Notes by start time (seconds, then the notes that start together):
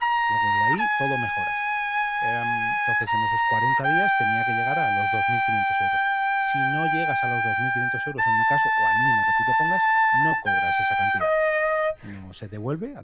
0.00 A#5
0.78 G#5
3.06 A#5
3.83 G5
8.17 A5
10.45 G5
11.20 D#5